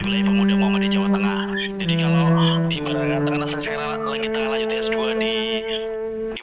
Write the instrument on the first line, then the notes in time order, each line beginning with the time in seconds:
cello
0.02 G3
1.83 E3
2.74 D3
3.64 A3